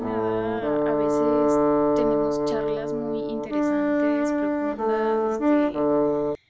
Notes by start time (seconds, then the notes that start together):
0.00 A2
0.61 D3
3.49 D4
4.77 A3
5.38 D4
5.72 D3